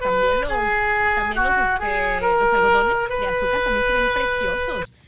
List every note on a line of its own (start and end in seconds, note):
0.00 0.44 B4
0.49 1.35 G#4
1.35 1.79 F#4
1.79 2.21 G#4
2.21 3.09 A#4
3.09 4.85 B4